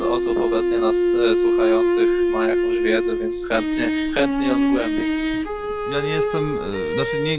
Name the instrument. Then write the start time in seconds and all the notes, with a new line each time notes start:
viola
0.00 F4
3.51 D#4
4.17 C#4
4.80 D#4
5.45 G#4
6.73 A#4